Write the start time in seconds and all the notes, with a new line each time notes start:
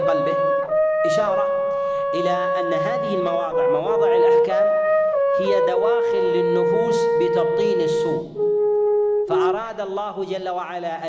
0.00 C#5
0.67 D#5
1.26 C#5
3.50 B4
3.85 A#4
4.49 D#5
5.13 C#5
5.45 B4
5.72 A#4
8.35 G#4
9.28 F#4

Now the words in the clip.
قلبه إشارة إلى أن هذه المواضع مواضع الأحكام هي دواخل للنفوس بتبطين السوء. فأراد الله جل وعلا